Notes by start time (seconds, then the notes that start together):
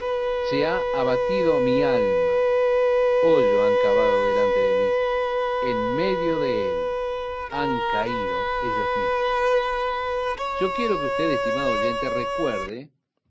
0.00 B4
7.49 A#4
8.06 B4
10.37 C#5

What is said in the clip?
Se ha abatido mi alma, hoyo han cavado delante de mí, en medio de él han caído ellos mismos. Yo quiero que usted, estimado oyente, recuerde